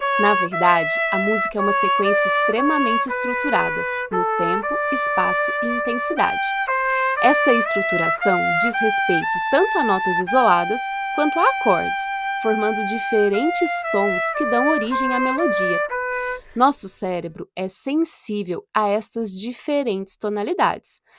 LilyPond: \new Staff \with { instrumentName = "trumpet" } { \time 4/4 \tempo 4 = 117 cis''4 e''2 cis''4 | d''4 cis''4 b'2 | a'4 d''2. | g''4 c''4 d''4 e''4 |
f''4 g''4 a''2 | g''1~ | g''2 f''4 e''4 | d''4 c''4 d''4 b'4 | }